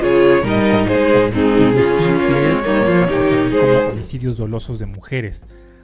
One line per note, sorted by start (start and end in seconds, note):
0.00 0.42 C#3
0.00 0.42 F4
0.00 0.42 G#4
0.00 0.47 C#5
0.42 0.86 G3
0.42 1.30 D#4
0.42 0.86 A#4
0.42 0.87 D#5
0.87 1.32 G#3
0.87 1.32 G#4
0.87 1.30 C5
1.33 1.76 G#2
1.33 1.73 C4
1.33 1.75 D#4
1.33 2.21 G#4
1.73 2.20 C#3
1.73 2.39 C#4
1.73 2.63 F4
2.20 2.42 A#3
2.20 3.52 C#5
2.41 2.64 G#3
2.41 2.63 C4
2.64 2.86 G3
2.64 3.07 A#3
2.64 2.85 D#4
2.85 3.07 F3
2.85 3.07 F4
3.07 3.50 D#3
3.07 3.95 D#4
3.07 3.50 G4
3.50 3.96 G#3
3.50 3.94 G#4
3.50 3.95 C5